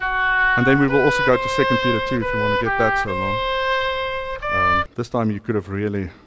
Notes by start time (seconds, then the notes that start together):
0.00 F#4
0.88 B4
1.31 C5
2.21 B4
2.65 G4
3.07 C5
4.41 D5